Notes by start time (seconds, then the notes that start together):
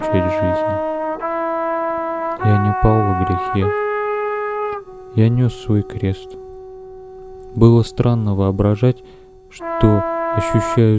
0.00 D#4
1.19 E4
2.39 F#4
3.61 G#4
4.79 F#4
9.60 E4